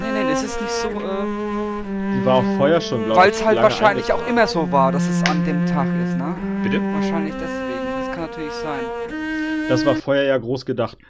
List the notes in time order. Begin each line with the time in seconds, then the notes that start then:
0.00 C4
0.44 A#3
0.93 G#3
1.83 G3
2.73 A3
3.65 A#3
4.54 F3
6.38 G3
7.28 C4
8.19 A#3
9.09 D#4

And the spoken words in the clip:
Nee, nee, das ist nicht so, äh, Die war auch vorher schon, glaube ich. weil es halt wahrscheinlich auch immer so war, dass es an dem Tag ist, ne? Bitte? Wahrscheinlich deswegen. Das kann natürlich sein. Das war vorher ja groß gedacht.